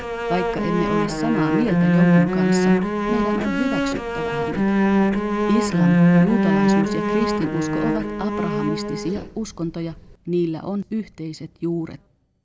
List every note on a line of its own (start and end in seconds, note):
0.00 0.57 A#3
0.57 1.09 G#3
1.09 1.66 D#3
1.70 2.27 F3
2.27 2.82 F#3
2.82 3.39 G#3
3.44 3.96 C#4
3.96 4.53 A#3
4.55 5.12 G3
5.14 5.71 G#3
5.72 6.27 F3
6.27 6.84 G3
6.84 7.41 G#3
7.43 8.00 D#3
8.01 9.15 G#3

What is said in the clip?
Vaikka emme ole samaa mieltä jonkun kanssa, meidän on hyväksyttävä hänet. Islam, juutalaisuus ja kristinusko ovat abrahamistisia uskontoja, niillä on yhteiset juuret.